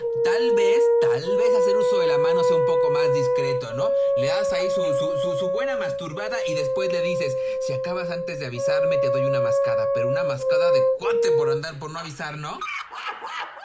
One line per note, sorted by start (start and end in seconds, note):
0.00 1.22 A#4
1.22 3.67 B4
3.68 6.10 C#5
6.10 8.54 C5
8.54 10.37 C#5
10.38 10.99 C5
11.02 11.63 A#4